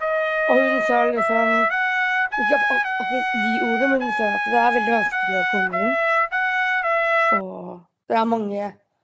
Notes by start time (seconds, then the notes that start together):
0.00 D#5
1.16 E5
1.70 F#5
2.31 G#5
2.84 F#5
3.99 G#5
5.11 F#5
5.71 E5
6.31 F#5
6.83 E5